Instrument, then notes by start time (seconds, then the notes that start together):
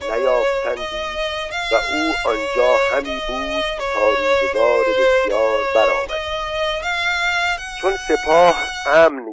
violin
0.00 C#5
0.76 D#5
1.51 F5
2.27 C#5
3.04 D#5
3.79 C#5
4.53 C5
5.31 C#5
6.08 D#5
6.82 F5
7.57 F#5